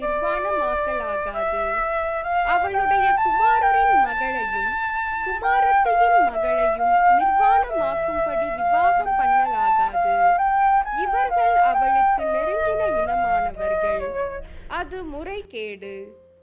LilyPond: \new Staff \with { instrumentName = "flute" } { \time 4/4 \tempo 4 = 133 d''2. e''4~ | e''4 f''4 g''4 a''4 | g''4 a''2. | g''4 f''4 e''4 f''4 |
g''4 e''2 f''4 | g''4 a''4 f''4 g''4 | gis''8 g''8 f''4 g''4 dis''4~ | dis''4 f''4 dis''4 cis''4 | }